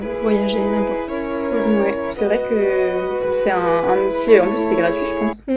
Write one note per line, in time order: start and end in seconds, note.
0.00 0.54 E4
0.00 2.15 E4
0.00 1.08 G#4
0.00 1.08 B4
0.54 1.06 D#4
1.06 2.13 C#4
1.06 2.15 A#4
1.06 2.15 C#5
2.13 3.20 B3
2.13 3.75 F#4
2.13 4.26 B4
2.13 3.21 D#5
3.21 4.27 G#3
3.21 4.27 B4
3.75 5.33 E4
4.26 5.33 A3
4.26 4.80 A4
4.26 5.33 C#5
4.82 5.33 G#4